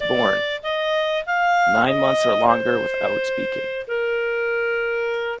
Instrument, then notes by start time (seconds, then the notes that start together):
clarinet
0.00 D5
0.62 D#5
1.26 F5
1.86 D#5
2.47 C5
3.87 A#4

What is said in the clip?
born. Nine months or longer without speaking.